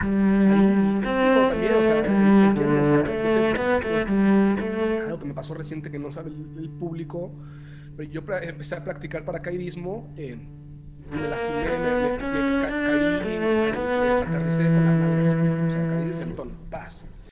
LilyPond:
\new Staff \with { instrumentName = "cello" } { \time 4/4 \tempo 4 = 118 g2 c'4 a4 | g4 d4 a4 b8 a8 | g4 a4 d2~ | d1~ |
d1~ | d2 ais4 b4 | cis'4 d'4 a4 b4 | e1 | }